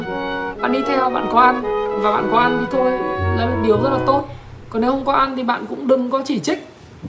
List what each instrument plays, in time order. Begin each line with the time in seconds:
0.00 tuba F#3, saxophone C#4 A#4, oboe F#5
0.54 tuba G#3, saxophone B3 G#4, oboe E5
0.78 tuba A#3, saxophone C#4 F#4
1.07 tuba B3, saxophone D#4, oboe D#5
1.36 tuba A#3, oboe C#5
1.59 tuba G#3, saxophone G#4 B4, oboe D#5
1.89 oboe E5
2.12 tuba D#3, saxophone F#4, oboe F#5
2.38 tuba E3, saxophone G#4
2.70 tuba F#3, saxophone F#4, oboe C#5
3.16 tuba F#2, saxophone A#4
3.48 saxophone E4
3.70 tuba B2, saxophone D#4 F#4, oboe B4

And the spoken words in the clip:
Bạn đi theo, bạn có ăn, và bạn có ăn thì thôi, là điều rất là tốt còn nếu không có ăn thì bạn cũng đừng có chỉ trích.